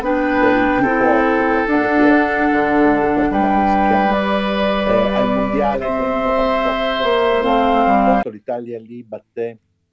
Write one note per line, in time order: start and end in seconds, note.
0.00 0.82 B3
0.00 0.84 D4
0.00 0.81 B4
0.00 1.68 G5
0.81 1.65 C4
0.81 1.67 E4
0.81 3.28 A4
1.67 2.49 D4
1.67 4.12 D4
1.67 3.32 F#5
2.52 3.30 D3
3.30 5.76 G3
3.30 5.78 B4
3.30 4.12 G5
4.12 7.41 G4
4.12 5.77 D5
5.79 7.02 C4
5.79 8.23 C5
5.79 7.42 E5
7.03 7.44 A#3
7.41 7.85 A3
7.41 8.23 C4
7.41 8.23 F5
7.86 8.23 G3